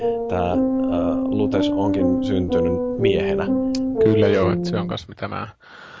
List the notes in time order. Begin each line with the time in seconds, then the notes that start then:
0.00 A#3
0.52 C4
1.52 D4
1.98 C4
2.49 B3
2.99 G3
3.46 C4
3.94 A3
4.41 F3